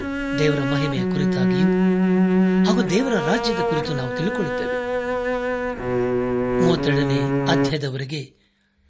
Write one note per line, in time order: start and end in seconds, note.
0.00 0.95 C#4
0.95 2.88 F#3
2.88 3.84 A#3
3.84 5.77 B3
5.78 6.75 B2
6.77 7.72 C#3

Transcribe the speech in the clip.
ದೇವರ ಮಹಿಮೆಯ ಕುರಿತಾಗಿಯೂ ಹಾಗೂ ದೇವರ ರಾಜ್ಯದ ಕುರಿತು ನಾವು ತಿಳಿದುಕೊಳ್ಳುತ್ತೇವೆ ಮೂವತ್ತೆರಡನೇ ಅಧ್ಯಾಯದವರೆಗೆ